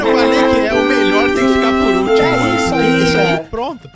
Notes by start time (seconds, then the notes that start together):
0.00 A3 C4 E4 C5
0.69 B3 D4 G4 G5
1.35 C4 E5
2.05 A3 A4 F5
2.70 E3 A#4 G5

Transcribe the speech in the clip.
Eu falei que é o melhor, tem que ficar por último, É mano. isso Porque aí, isso aí, pronto.